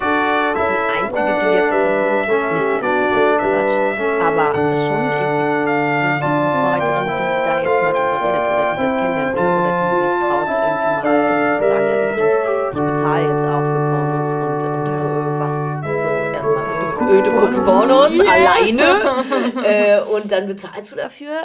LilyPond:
<<
  \new Staff \with { instrumentName = "trumpet" } { \time 4/4 \tempo 4 = 106 d''4 e''4 fis''4 e''4~ | e''4 d''4 e''2 | fis''2 f''4 a''4 | g''4. f''8 g''2~ |
g''8 a''2. f''8~ | f''8 e''2 d''4.~ | d''1 | e''4 cis''4 b'4 a'4 | }
  \new Staff \with { instrumentName = "horn" } { \time 4/4 a'2 d''4 b'4 | a'8 g'8 fis'4 b'4 a'4~ | a'2. d''4~ | d''8 c''2 d''4 c''8~ |
c''2 d''8 e''4 d''8~ | d''4. cis''4 a'4.~ | a'1 | b'4 a'4 fis'2 | }
  \new Staff \with { instrumentName = "trombone" } { \time 4/4 fis'4 e'4 d'2 | cis'4 d'2 cis'4 | d'2. f'4~ | f'8 e'4 f'2 e'8~ |
e'8 f'2 e'4 a'8~ | a'8 ais'4 a'8 g'8 fis'4.~ | fis'1 | e'2 d'4 cis'4 | }
  \new Staff \with { instrumentName = "tuba" } { \time 4/4 d'4 cis'4 b8 a8 g4 | a4 b8 a8 g4 a4 | d2. d'8 c'8 | ais4. a4 ais4 c'8~ |
c'8 f4 f'4 cis'4 d'8~ | d'8 g4 a4 d4.~ | d1 | gis4 a4 b4 fis4 | }
>>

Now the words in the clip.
die einzige, die jetzt versucht, nicht die einzige, das ist Quatsch, aber schon so wie so eine Vorreiterin, die da jetzt mal drüber redet oder die das kennenlernen Mhm. will oder die sich traut, irgendwie mal zu sagen, ja, übrigens, ich bezahle jetzt auch für Pornos und, und Ja. so, äh, was, so erstmal, Was, du äh, guckst äh, du guckst Pornos? Pornos alleine äh, und dann bezahlst du dafür.